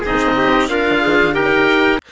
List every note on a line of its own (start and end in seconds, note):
0.00 0.69 C4
0.00 0.68 D#4
0.00 0.33 G#4
0.00 0.68 D#5
0.36 0.69 G4
0.68 1.34 D4
0.68 1.34 F4
0.68 1.01 A#4
0.68 1.34 F5
1.01 1.32 G#4
1.32 1.99 D#4
1.32 1.98 G4
1.32 1.99 A#4
1.32 1.99 G5